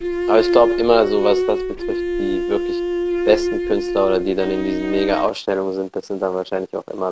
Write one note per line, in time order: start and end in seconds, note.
0.00 0.87 F4
0.87 1.75 F#4
1.78 4.38 F4
4.38 5.27 D#4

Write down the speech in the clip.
aber ich glaube immer so, was das betrifft, die wirklich besten Künstler oder die dann in diesen Mega-Ausstellungen sind, das sind dann wahrscheinlich auch immer